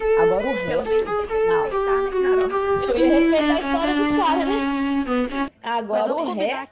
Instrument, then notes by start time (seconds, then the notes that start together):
viola
0.00 A4
0.39 B4
0.85 A4
1.06 G#4
1.29 A4
1.70 G4
2.11 F#4
2.49 G4
2.97 E4
3.37 D4
3.60 C#4
3.81 D4
4.24 C#4
5.06 B3
5.30 C#4